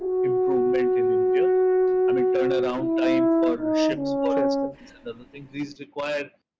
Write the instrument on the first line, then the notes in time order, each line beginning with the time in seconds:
horn
0.00 F#4
2.78 E4
3.57 D#4
3.95 C#4